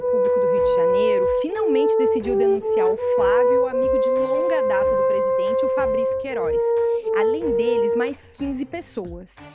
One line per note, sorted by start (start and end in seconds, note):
0.00 1.48 B4
1.48 2.23 A4
2.23 2.60 G4
2.60 2.97 A4
2.97 3.70 B4
3.70 6.29 C5
6.29 7.03 A#4
7.03 7.40 A4
7.40 8.14 A#4